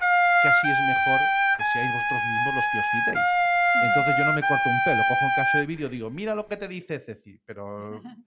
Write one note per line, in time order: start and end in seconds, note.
0.00 0.63 F5
0.63 1.58 G5
1.58 3.14 G#5
3.14 4.41 F5
4.41 5.67 G5